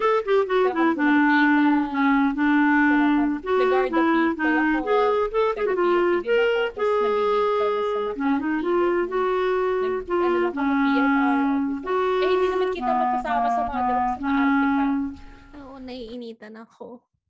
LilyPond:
\new Staff \with { instrumentName = "clarinet" } { \time 4/4 \tempo 4 = 127 a'8 g'8 fis'8 e'8 d'2 | cis'4 d'2~ d'16 fis'8.~ | fis'16 e'4 dis'4 gis'4 a'8 gis'16 | fis'16 f'4 ais'4 gis'4.~ gis'16~ |
gis'4~ gis'16 cis'8 dis'8 f'4 fis'8.~ | fis'4~ fis'16 f'4 cis'4.~ cis'16~ | cis'4 fis'2 b4 | ais4 b4 cis'2 | }